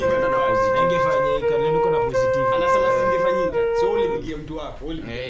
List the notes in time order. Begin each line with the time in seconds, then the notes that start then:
0.00 C5
1.40 A#4
2.12 C5
3.52 A#4